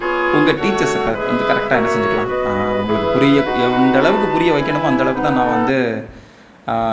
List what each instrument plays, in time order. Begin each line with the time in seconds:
0.00 bassoon B3, clarinet F4, oboe G#4, flute C#5
0.56 bassoon A3, clarinet F#4, oboe C#5, flute F#5
1.12 bassoon G#3, clarinet G#4, oboe B4, flute E5
1.69 bassoon A#3, clarinet F#4, oboe C#5
2.27 bassoon B3, oboe B4, flute D#5
2.84 bassoon E3, clarinet G#4, flute E5
3.42 bassoon D#4, clarinet F#4, flute F#5
3.57 bassoon E4
3.68 bassoon D#4
4.00 flute A5
4.57 bassoon E4, clarinet E4, flute G#5
5.11 bassoon B3, clarinet D#4, flute F#5
5.43 oboe A4